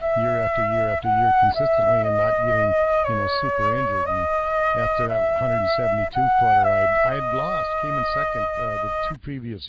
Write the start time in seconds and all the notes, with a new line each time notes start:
0.00 E5
1.02 F#5
1.54 E5
2.03 D#5
3.04 C#5
4.06 D#5
5.08 E5
6.12 F#5
6.64 E5
7.10 D#5